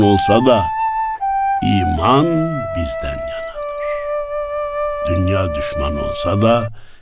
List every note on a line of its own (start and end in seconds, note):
0.00 0.38 G5
0.38 1.17 A5
1.19 1.59 G5
1.59 1.96 F#5
1.96 3.53 E5
3.53 6.68 D5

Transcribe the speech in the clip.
olsa da iman bizden yanadır. Dünya düşman olsa da